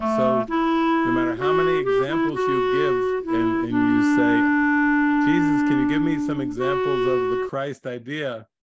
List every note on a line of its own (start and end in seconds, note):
0.00 0.46 A3
0.48 1.37 E4
1.37 1.83 F#4
1.83 2.06 G4
2.08 2.31 E4
2.32 3.22 F#4
3.22 3.68 E4
3.68 6.56 D4
6.56 7.49 F#4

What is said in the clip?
So no matter how many examples you give and, and you say, Jesus, can you give me some examples of the Christ idea?